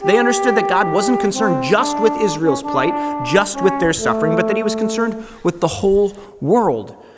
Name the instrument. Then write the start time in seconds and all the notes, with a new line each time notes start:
saxophone
0.00 G4
1.31 C4
1.75 D4
2.39 C#4
2.60 D4
3.50 C#4
3.94 A3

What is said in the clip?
They understood that God wasn't concerned just with Israel's plight, just with their suffering, but that he was concerned with the whole world.